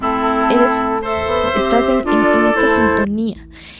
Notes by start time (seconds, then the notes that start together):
0.00 A3 C4 E4 A4
1.01 A4 C5 E5
1.26 B3
1.53 C4 G4
2.03 D4 F4 A4 D5
2.53 A3 E4 C5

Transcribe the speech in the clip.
eres, estás en, en esta sintonía